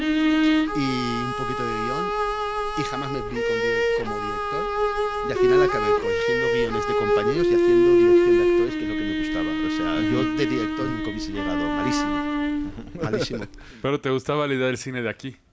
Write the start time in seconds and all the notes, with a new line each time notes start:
0.00 D#4
0.66 G#4
3.35 A#4
4.05 G#4
5.35 F#4
5.68 G#4
6.02 A#4
6.70 G#4
7.35 F4
8.67 D#4
11.36 D4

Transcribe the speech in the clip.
y un poquito de guion y jamás me vi con como director. Y al final acabé cogiendo guiones de compañeros y haciendo dirección de actores, que es lo que me gustaba. O sea, yo de director nunca hubiese llegado. Malísimo. Malísimo. Pero te gustaba la idea del cine de aquí.